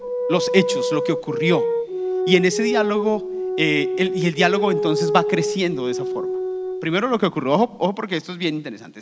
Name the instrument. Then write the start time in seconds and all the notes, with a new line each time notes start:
horn
0.00 B4
1.25 A#4
1.87 F#4
2.47 G#4
3.12 F#4
4.33 G#4
5.63 F#4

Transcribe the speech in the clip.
los hechos, lo que ocurrió. Y en ese diálogo eh, y el diálogo entonces va creciendo de esa forma. Primero lo que ocurrió, ojo, porque esto es bien interesante.